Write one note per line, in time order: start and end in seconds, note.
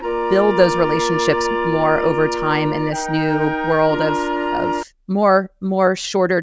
0.00 2.91 A#3
0.00 2.90 F4
0.00 2.93 D5
0.00 2.91 A#5
2.91 3.87 D#4
2.91 3.88 D#4
2.91 4.83 A#4
2.91 3.87 G5
3.87 4.83 D4
3.87 4.83 F4
3.87 4.83 A#5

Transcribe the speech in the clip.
build those relationships more over time in this new world of of more more shorter